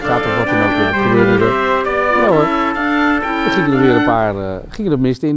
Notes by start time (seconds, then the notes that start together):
0.00 D4 A4 D5 F5
0.24 C4
0.44 B3 D4 G5
0.72 A3
0.92 G3 G4 C5
1.14 B4 F5
1.39 C4 C5 E5
1.84 B3 D5
2.09 F4
2.29 C#4 E4 A4 E5
2.74 D4 F5
3.22 C#4 E4 G5
3.68 D4 F5
3.82 F#5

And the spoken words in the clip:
gaat of wat dan ook. En wat gebeurde er? Ja hoor. Er gingen er weer een paar eh, gingen er mist in.